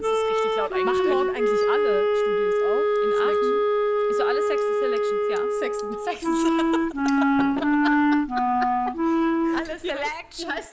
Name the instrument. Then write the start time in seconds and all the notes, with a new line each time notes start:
clarinet
0.00 A4
0.69 F#4
1.34 G#4
6.22 E4
6.92 C#4
7.58 D4
8.26 B3
8.94 E4